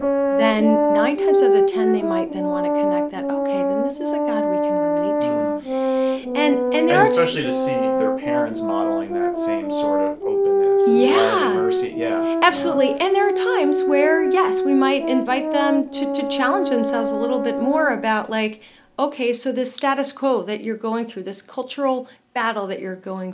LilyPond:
\new Staff \with { instrumentName = "horn" } { \time 4/4 \tempo 4 = 106 cis'4 d'4 g'4 fis'8 e'8 | d'4. cis'4. d'4~ | d'2 c'4 b4~ | b4 c'4. d'8 e'4 |
f'8 e'8 d'4 g'2 | fis'4 e'4 cis'4 fis'4~ | fis'2~ fis'8 e'8 dis'4 | cis'1 | }